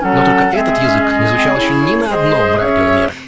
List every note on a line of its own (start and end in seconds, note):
0.00 0.54 F#3
0.00 0.51 C#4
0.00 0.54 A4
0.00 0.53 F#5
0.52 1.56 G#3
0.52 0.78 C4
0.52 2.08 G#4
0.52 1.03 E5
0.80 1.31 C#4
1.03 1.54 D#5
1.32 1.56 C4
1.54 2.07 C#3
1.54 2.07 E4
1.54 2.05 C#5
2.07 2.58 G#3
2.07 3.09 G#4
2.07 2.60 C5
2.07 2.58 D#5
2.58 3.09 C#4
2.58 3.09 C#5
2.58 3.09 E5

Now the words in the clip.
Но только этот язык не звучал еще ни на одном радио мира.